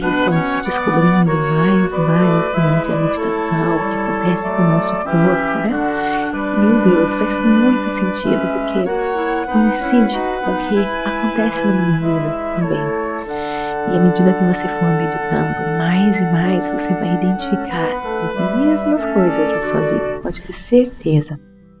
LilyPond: <<
  \new Staff \with { instrumentName = "flute" } { \time 4/4 \tempo 4 = 95 fis''2 cis''4 d''4 | e''8 d''8 cis''2 d''4 | e''4 fis''4 d''2~ | d''4 e''4 fis''2~ |
fis''4 gis''2 e''4 | cis''4 fis''2.~ | fis''1~ | fis''4 e''4. d''4. | }
  \new Staff \with { instrumentName = "oboe" } { \time 4/4 b'8 cis''8 d''4 cis''4 b'4~ | b'4 a'2. | g'4 fis'4 b'2~ | b'2 cis''4 b'4~ |
b'1 | a'1~ | a'1 | b'2 a'2 | }
  \new Staff \with { instrumentName = "clarinet" } { \time 4/4 d'8 cis'8 b4 fis'2 | e'2. a4 | cis'4 d'2.~ | d'4 cis'4 fis'8 e'8 dis'8 e'8 |
fis'8 dis'8 e'2.~ | e'4 d'2.~ | d'1~ | d'2 cis'4 fis'4 | }
  \new Staff \with { instrumentName = "bassoon" } { \time 4/4 b,4 b4 ais4 b8 a8 | gis4 a4 g4 fis4 | e4 d4 g2~ | g4 gis4 ais4 b8 cis'8 |
dis'8 b8 e'4 e4 gis4 | a4 d2.~ | d2 d'4. cis'8 | b8 a8 g4 a4 d4 | }
>>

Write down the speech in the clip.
eles estão descobrindo mais e mais durante a meditação, o que acontece com o nosso corpo, né? Meu Deus, faz muito sentido porque coincide com o que acontece na minha vida também. E à medida que você for meditando mais e mais, você vai identificar as mesmas coisas na sua vida, pode ter certeza.